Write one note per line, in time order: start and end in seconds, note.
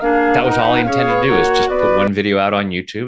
0.00 0.42 A#3
0.00 0.43 D4
0.00 0.43 G#4
0.00 0.42 F5
0.42 0.83 D#4
0.42 0.85 D#4
0.42 0.63 A#4
0.42 0.83 F#5
0.63 0.84 B4
0.83 1.04 C#4
0.83 1.26 G#4
0.83 1.69 C#5
0.83 1.25 F5
1.07 1.26 B3
1.26 1.68 A#3
1.26 2.08 F#4
1.26 1.69 F#5
1.68 2.08 B3
1.68 2.08 B4
1.68 2.08 D5